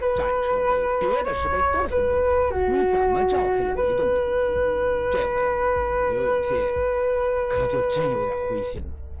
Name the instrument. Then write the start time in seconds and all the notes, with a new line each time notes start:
flute
0.00 B4
1.24 C#5
1.90 B4
2.50 F#4
3.76 B4